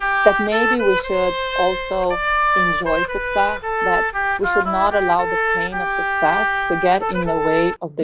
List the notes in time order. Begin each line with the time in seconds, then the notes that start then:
0.00 G4
0.51 A4
0.79 B4
1.03 C5
2.09 D5
2.84 C5
3.08 B4
3.62 A4
4.13 G4
4.42 F4
4.64 E4
4.90 G4
5.17 A4
5.71 G4
7.00 A4
7.14 B4
7.25 A4